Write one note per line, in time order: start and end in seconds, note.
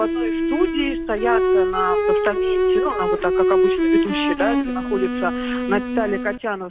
0.00 1.15 E4
1.17 1.73 F#4
1.73 2.31 G#4
2.31 2.89 F#4
2.90 3.19 G#4
3.21 3.77 F#4
3.77 4.06 E4
4.08 4.37 D4
4.37 4.64 C#4
4.64 6.38 B3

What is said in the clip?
одной из студий стоят на постаменте, ну, на вот так, как обычно, ведущие, да, где находится Наталья Котянова